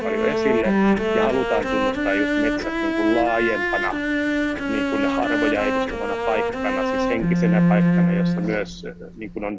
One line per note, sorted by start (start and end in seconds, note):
0.00 0.65 A3
0.65 0.97 G3
0.98 1.30 A3
1.30 1.62 A#3
1.63 1.94 C4
1.94 2.60 D4
2.63 3.25 E4
3.25 3.91 F4
3.91 4.56 D4
4.58 5.23 C#4
5.23 5.55 D4
5.55 5.88 C4
5.89 6.53 A#3
6.53 7.18 C4
7.21 8.51 F3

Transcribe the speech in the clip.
paljon esille, ja halutaan tunnustaa just metsät niin kuin laajempana niin kuin arvoja edustavana paikkana, siis henkisenä paikkana, jossa myös niin kuin on